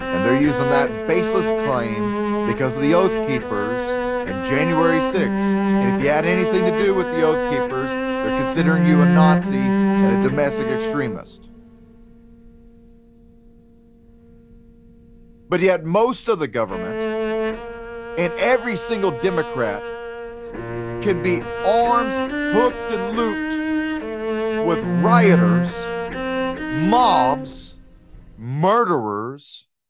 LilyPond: \new Staff \with { instrumentName = "cello" } { \time 4/4 \tempo 4 = 70 c'8 b8 a4 gis4 a4 | b4 c'4 g4 a4 | b4 c'4 f4 g4 | a4 ais2.~ |
ais2.~ ais8 a8~ | a8 ais2.~ ais8 | ais,4 ais8 c'8 d'8 ais8 dis'4 | a4 f4 ais8 c'8 dis'8 c'8 | }